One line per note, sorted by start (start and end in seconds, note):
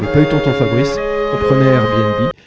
0.00 0.47 D#3
0.00 2.31 G#4
0.00 1.42 C#5
0.00 0.95 F5
0.50 0.93 C#3
0.93 2.31 G#3
0.93 2.31 D#5
1.42 2.31 C5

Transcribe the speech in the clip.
avait pas eu tonton Fabrice, on prenait Airbnb